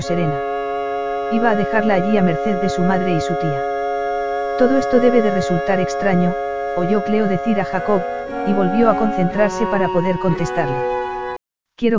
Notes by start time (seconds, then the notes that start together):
0.00 C#4 G#4 C#5 F5
7.76 B3
8.27 A#3 C#4 F#5
8.80 G#3
9.31 F#3 F#4 A#5
10.36 B3 B4 G#5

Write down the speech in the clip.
Serena. Iba a dejarla allí a merced de su madre y su tía. Todo esto debe de resultar extraño, oyó Cleo decir a Jacob, y volvió a concentrarse para poder contestarle. Quiero